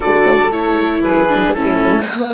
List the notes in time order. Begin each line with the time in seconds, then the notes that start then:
0.00 D3 F#4 A4 D5
0.50 A3 E4 C#5
0.99 E3 G#4 B4
1.29 D4
1.53 A2 C#4 E4 A4